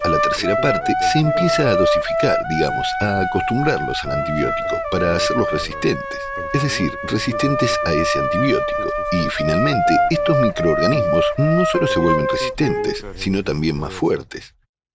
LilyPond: \new Staff \with { instrumentName = "flute" } { \time 4/4 \tempo 4 = 148 d''4 e''4 fis''4 e''4 | d''4 e''4 fis''2~ | fis''2 e''2 | d''2 cis''2~ |
cis''2 d''2~ | d''2. dis''4 | f''4 d''4 dis''4 d''4 | dis''4 c''2 gis'4 | }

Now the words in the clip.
A la tercera parte se empieza a dosificar, digamos, a acostumbrarlos al antibiótico para hacerlos resistentes, es decir, resistentes a ese antibiótico. Y finalmente, estos microorganismos no solo se vuelven resistentes, sino también más fuertes.